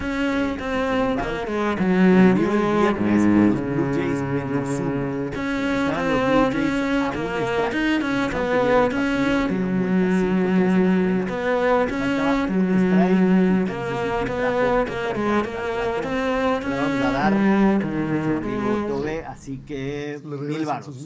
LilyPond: \new Staff \with { instrumentName = "cello" } { \time 4/4 \tempo 4 = 101 cis'4 c'4 ais8 gis8 fis4 | gis4 gis,4 cis2~ | cis4 cis'4 c'4 cis'4 | ais4 dis'8 cis'8 b4 cis'4 |
fis2. b4 | cis'4 fis2 ais4 | b4 ais8 gis8 ais4 c'4 | cis'4 g4 dis4 gis4 | }